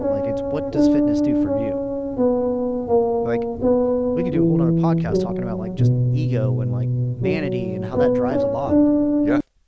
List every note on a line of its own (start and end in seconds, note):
0.00 0.72 C#4
0.75 1.45 D4
1.45 2.17 C#4
2.17 2.87 B3
2.87 3.59 A#3
3.61 4.32 B3
4.32 5.04 E3
5.10 5.78 F#3
5.78 7.22 B2
7.22 7.94 F#3
7.94 8.30 B3
8.31 8.67 C#4
8.67 9.40 D4